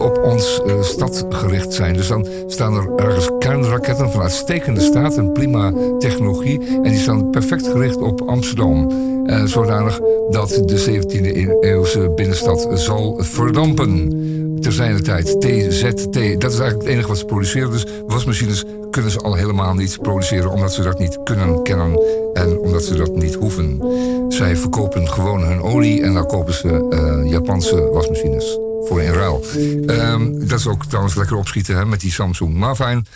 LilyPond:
\new Staff \with { instrumentName = "tuba" } { \time 4/4 \tempo 4 = 63 b4 fis2 b4 | cis'4 d'4 b4 c'4 | b4 c'4 ais8 a8 g4 | a4 ais4 dis2 |
g4 gis2.~ | gis4 cis'4. b8 a8 gis8 | fis4 b4 cis'4 d'8 cis'8 | b4 a2 d4 | }